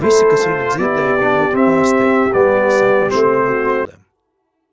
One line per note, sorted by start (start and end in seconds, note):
0.00 0.78 A3
0.00 0.38 E4
0.00 0.77 A4
0.00 0.78 C5
0.41 0.79 F4
0.78 1.54 B3
0.78 1.18 E4
0.78 3.46 G4
0.78 1.55 D5
1.20 1.52 D4
1.52 2.29 C4
1.52 2.31 C4
1.52 2.33 E5
2.33 3.11 G3
2.33 3.09 B3
2.33 3.10 D5
3.09 3.85 A3
3.09 3.85 C4
3.09 3.85 C5
3.46 3.85 F#4